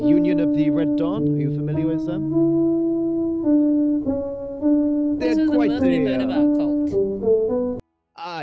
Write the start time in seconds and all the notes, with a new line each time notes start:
0.00 D4
1.15 D3
1.73 D#4
2.31 E4
3.43 D4
4.05 C#4
4.60 D4
5.20 D#4
5.48 D4
5.78 C4
6.33 D4
6.91 G3
7.22 A3
7.48 B3